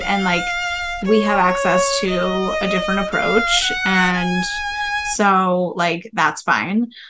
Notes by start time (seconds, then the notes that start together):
0.00 F5
1.05 C#5
2.07 D#5
3.12 F5
3.61 F#5
4.14 G#5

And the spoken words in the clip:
And like we have access to a different approach and so like that's fine.